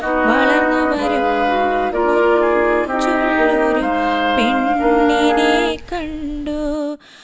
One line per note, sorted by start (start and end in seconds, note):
0.00 0.95 B3
0.00 0.97 D#4
0.00 0.96 F#4
0.00 0.95 D#5
0.95 1.91 G#3
0.95 1.46 G#4
0.95 1.92 B4
0.95 1.92 F5
1.47 1.91 F#4
1.91 2.85 A#3
1.91 2.87 F4
1.91 2.40 A#4
1.91 2.87 D5
2.40 2.87 G#4
2.85 3.33 C4
2.85 4.75 D#4
2.85 3.80 G4
2.85 3.81 D#5
3.37 3.80 A#3
3.80 4.75 G#3
3.80 4.76 C5
3.80 5.71 F5
4.75 5.75 A#3
4.75 5.70 D4
4.75 5.27 A#4
5.27 5.75 G#4